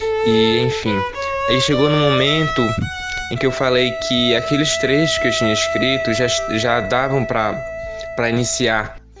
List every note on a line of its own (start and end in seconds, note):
0.00 0.83 A4
0.84 1.12 B4
1.14 1.69 C#5
1.69 2.24 D5
2.24 2.80 E5
2.80 3.35 F#5
3.35 8.95 E5